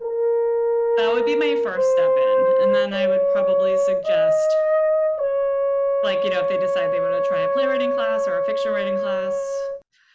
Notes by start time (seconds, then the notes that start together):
0.00 A#4
1.74 C5
2.91 C#5
4.04 D#5
5.18 C#5